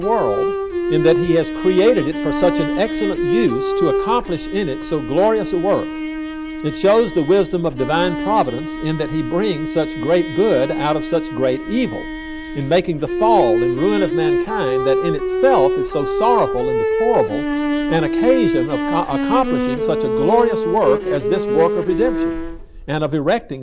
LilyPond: \new Staff \with { instrumentName = "viola" } { \time 4/4 \tempo 4 = 85 g'4 f'4 dis'4 d'4 | dis'8 f'8 g'4 dis'2~ | dis'2. d'4 | dis'1~ |
dis'2~ dis'8 f'4 dis'8 | f'8 g'4 fis'4 g'4 a'8~ | a'8 d'4 e'4 d'8 cis'8 b8 | a4. gis16 fis16 gis4 e4 | }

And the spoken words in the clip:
world in that He has created it for such an excellent use to accomplish in it so glorious a work. It shows the wisdom of divine providence in that He brings such great good out of such great evil, in making the fall and ruin of mankind that in itself is so sorrowful and deplorable, an occasion of co- accomplishing such a glorious work as this work of redemption and of erecting